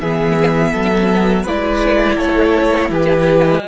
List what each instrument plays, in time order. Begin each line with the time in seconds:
0.00 cello E3, viola B3, violin G#4 E5
0.71 cello F#3, violin A4
1.42 cello G#3, viola E4, violin B4 D5
2.14 cello A3, violin A4 C#5
2.89 cello E3, violin G4 B4